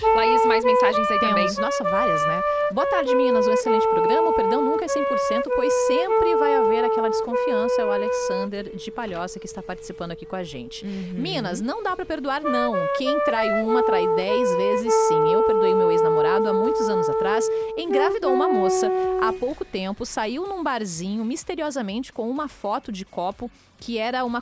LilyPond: \new Staff \with { instrumentName = "saxophone" } { \time 4/4 \tempo 4 = 99 a'4 b'8 d''4 cis''8 d''4~ | d''8 cis''8 b'4 a'2 | cis''4 b'4 a'2 | b'2 a'2~ |
a'1~ | a'8 d''8 cis''8 d''8 e''8 a'4 b'8~ | b'8 a'2.~ a'8~ | a'4. g'8 fis'2 | }